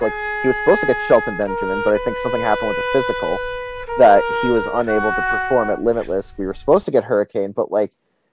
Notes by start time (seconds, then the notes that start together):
0.00 G#4
1.46 A#4
1.93 B4
3.87 A#4
4.87 F#4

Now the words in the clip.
Like he was supposed to get Shelton Benjamin, but I think something happened with the physical that he was unable to perform at Limitless. We were supposed to get Hurricane, but like